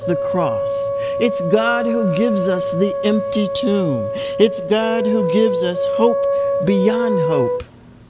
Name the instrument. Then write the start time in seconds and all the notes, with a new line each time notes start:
horn
0.00 C#5
4.78 B4
5.71 C#5
6.65 B4